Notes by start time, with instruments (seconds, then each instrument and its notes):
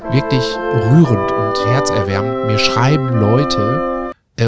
0.00 bassoon A3, horn E4 A4, oboe C5
0.54 horn F4
1.02 bassoon B3, horn E4 G4, oboe D5
1.55 horn D4
2.08 horn C4, bassoon C4, oboe E5
3.08 horn F4, oboe D5